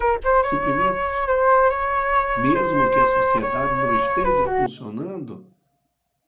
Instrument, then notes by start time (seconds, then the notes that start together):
flute
0.00 A#4
0.24 C5
0.43 C#5
1.27 C5
1.70 C#5
2.55 C5
3.41 C#5
4.24 B4
4.45 F#4